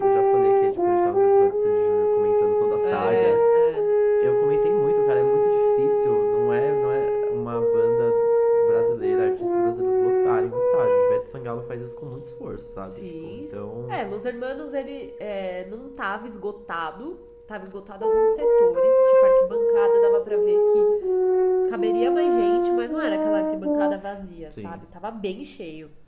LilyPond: \new Staff \with { instrumentName = "horn" } { \time 4/4 \tempo 4 = 80 g'4 f'8 g'8 gis'2 | ais'4 gis'2.~ | gis'2 ais'2 | fis'8 f'8 fis'4 b'4 ais'4~ |
ais'1~ | ais'1 | a'8 ais'8 c''4 ais'4 gis'4 | fis'4 f'4. dis'4 d'8 | }